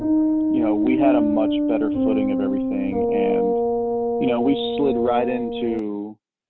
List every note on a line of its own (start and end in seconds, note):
0.00 0.97 D#4
0.97 1.94 D4
1.94 2.91 C4
2.91 5.79 A#3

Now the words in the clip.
you know, we had a much better footing of everything, and you know, we slid right into